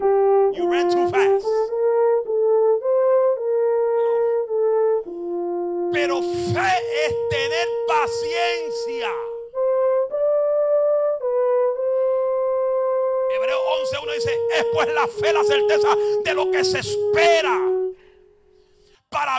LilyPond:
\new Staff \with { instrumentName = "horn" } { \time 4/4 \tempo 4 = 107 g'4 f'4 g'8 a'8 ais'4 | a'4 c''4 ais'2 | a'4 f'2. | ais'1~ |
ais'4 c''4 d''2 | b'4 c''2.~ | c''4 ais'2 gis'4~ | gis'4 fis'4 gis'4 fis'4 | }